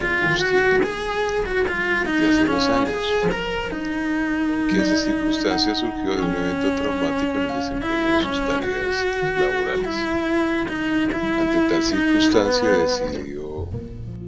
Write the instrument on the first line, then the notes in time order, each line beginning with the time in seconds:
cello
0.01 F4
0.39 F#4
0.83 G#4
1.45 F#4
1.68 F4
2.05 D#4
2.46 C#4
2.86 G#4
3.31 A#4
3.71 D#4
6.17 C#4
7.81 E4
8.22 C#4
8.62 F#4
9.84 E4
10.68 D#4
11.11 E4
11.92 D#4
12.31 B3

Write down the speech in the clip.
y angustia desde hace dos años y que esa circunstancia surgió de un evento traumático en el desempeño de sus tareas laborales. Ante tal circunstancia decidió